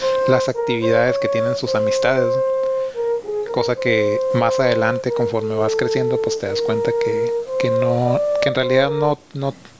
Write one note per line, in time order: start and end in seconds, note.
0.00 0.52 C5
0.54 0.80 A#4
0.80 1.05 C5
1.05 1.59 C#5
1.64 2.94 C5
2.94 3.21 A#4
3.23 3.46 G#4
3.46 3.73 A#4
3.75 5.06 C5
5.06 5.33 A#4
5.37 6.43 A4
6.43 7.46 A#4
7.46 7.99 C5
8.03 8.57 D5
8.59 8.85 C5
8.85 9.11 A#4